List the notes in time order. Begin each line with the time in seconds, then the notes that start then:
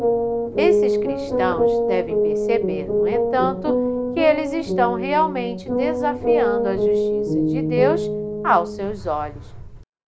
0.00 A#3
0.55 G#3
1.04 C#4
1.30 B3
1.57 A#3
2.09 G#3
2.60 F#3
2.88 G#3
3.12 A#3
3.40 F#3
3.65 B3
4.16 C#4
4.67 F#3
5.68 B3
6.23 A#3
6.76 G#3
7.26 D#3
7.75 G#3